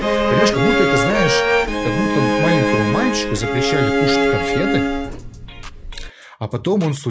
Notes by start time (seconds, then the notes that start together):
0.00 G#3 G#4 C5 D#5
0.52 C#4 C#5 F5
1.11 A#3 A#4 G5
1.66 G#3 D#4 C5 G#5
3.37 C#4 G#4 F5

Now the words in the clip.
Понимаешь, как будто это, знаешь, как будто маленькому мальчику запрещали кушать конфеты, а потом он